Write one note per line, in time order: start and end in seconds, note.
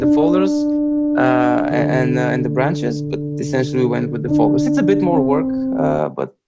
0.00 1.69 D4
1.69 4.26 D3
4.27 5.10 D4
5.10 5.95 C4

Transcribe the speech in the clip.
the folders uh, and uh, and the branches, but essentially we went with the folders. It's a bit more work, but